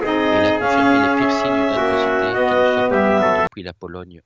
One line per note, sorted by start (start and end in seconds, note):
0.00 0.60 C4
0.00 0.60 D#4
0.00 1.73 G#4
0.00 0.59 D#5
0.59 2.33 C#4
0.59 1.76 C#4
0.59 1.17 F5
1.18 2.32 E5
1.76 2.34 A#3
1.76 2.90 F#4
2.32 2.91 B3
2.32 3.47 B3
2.32 2.90 D#5
2.90 3.18 G3
2.90 3.19 G4
2.90 3.47 E5
3.18 3.47 F#3
3.18 3.47 A4